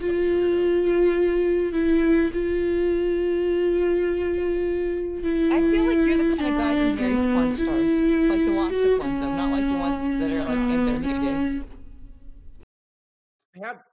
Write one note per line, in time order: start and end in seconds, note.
0.00 1.72 F4
1.72 2.31 E4
2.33 5.23 F4
5.23 6.38 E4
6.38 6.97 D4
6.98 7.56 B3
7.58 8.70 E4
8.70 8.99 F#4
9.02 10.46 C#4
10.46 11.03 B3
11.03 11.61 C#4